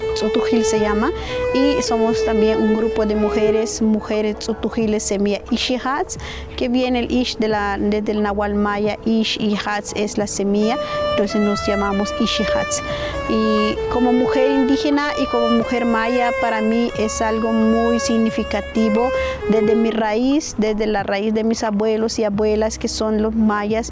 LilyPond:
\new Staff \with { instrumentName = "violin" } { \time 4/4 \tempo 4 = 96 a'2 b'4 a'4~ | a'4 gis'4 a'2~ | a'1~ | a'1~ |
a'4 d''4 e''4 d''4~ | d''4 cis''4 a'2 | d''4 c''2 cis''4~ | cis''2 c''4 gis'4 | }